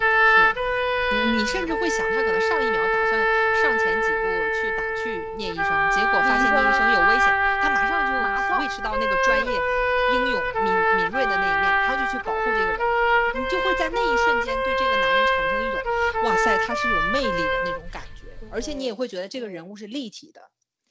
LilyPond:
\new Staff \with { instrumentName = "oboe" } { \time 4/4 \tempo 4 = 108 a'4 b'2 a'4~ | a'1~ | a'2 g'2~ | g'1 |
c''4 b'2 a'4 | g'2 a'4 ais'4 | c''4 ais'4 c''2~ | c''8 ais'8 a'4 d''4 c''4 | }